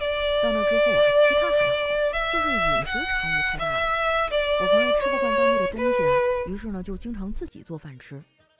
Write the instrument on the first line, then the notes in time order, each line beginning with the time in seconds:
violin
0.00 D5
2.12 E5
2.85 F#5
3.59 E5
4.31 D5
5.00 C#5
5.77 B4